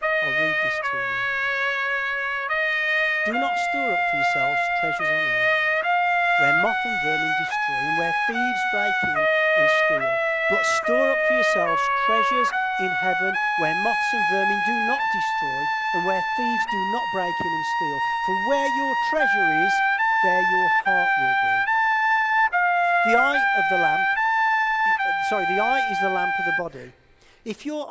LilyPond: \new Staff \with { instrumentName = "trumpet" } { \time 4/4 \tempo 4 = 72 dis''4 cis''2 dis''4 | f''2 dis''4 f''4 | fis''4 gis''4 fis''4 dis''4 | e''4 dis''4 cis''4 fis''4 |
gis''2 a''2 | ais''2. g''4 | a''4 g''4 a''4 f''4 | g''4 a''4 g''2 | }